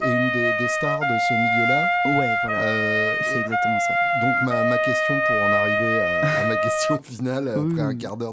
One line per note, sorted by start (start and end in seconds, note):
0.00 1.00 D#5
1.00 2.48 F5
2.48 3.47 D#5
3.51 4.49 F5
4.49 6.99 D#5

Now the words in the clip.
est une des, stars de ce milieu-là. Ouais, voilà. Euh, c'est exactement ça. Donc, ma, ma, question pour en arriver à, ma question finale, après un quart d'heure